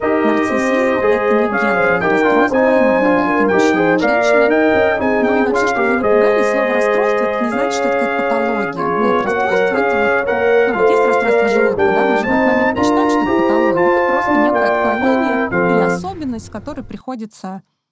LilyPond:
<<
  \new Staff \with { instrumentName = "trumpet" } { \time 4/4 \tempo 4 = 120 dis''2. f''4 | g''4 gis''2 g''4 | f''4 g''4 gis''8 g''8 f''4 | dis''2. f''4~ |
f''4. cis''4 fis''4 f''8~ | f''8 fis''4 f''2 g''8~ | g''8 a''4 ais''2 a''8~ | a''4 g''2 f''4 | }
  \new Staff \with { instrumentName = "horn" } { \time 4/4 ais'4 c''2 cis''8 c''8 | ais'4 c''4. ais'4 c''8 | d''4 dis''4 gis'4. ais'8 | c''2. cis''4~ |
cis''4. gis'4 cis''4.~ | cis''4. c''4 d''8 c''8 ais'8~ | ais'8 c''4 ais'4 c''4.~ | c''8 d''4. c''8 ais'8 a'4 | }
  \new Staff \with { instrumentName = "trombone" } { \time 4/4 g'2 gis'2 | g'8 f'8 dis'4 f'4 g'8 gis'8 | ais'2 dis'4 f'8 g'8 | gis'1~ |
gis'4. f'4 fis'8 ais'8 gis'8~ | gis'8 ais'4 f'4 ais'4 d'8~ | d'8 dis'4 f'4 g'4 f'8~ | f'2 e'4 c'4 | }
  \new Staff \with { instrumentName = "tuba" } { \time 4/4 dis'4 c'4 gis4 cis'4 | dis'8 d'8 c'4 d'4 dis'4 | ais4 dis'8 cis'8 c'4 cis'4 | gis2. cis'4~ |
cis'2 b8 ais8 fis8 cis'8~ | cis'8 ais4 a4 ais8 gis8 g8~ | g8 c'4 d'4 e'4 f'8~ | f'8 d'8 ais4 c'4 f4 | }
>>